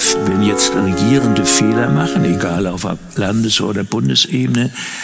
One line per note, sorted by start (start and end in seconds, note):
0.00 0.44 A3
0.00 2.57 C#4
0.00 0.87 F#4
0.00 0.87 A4
0.44 0.87 B3
0.87 2.60 C#4
0.87 2.58 F4
0.87 2.59 G#4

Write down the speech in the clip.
wenn jetzt Regierende Fehler machen, egal auf Landes- oder Bundesebene,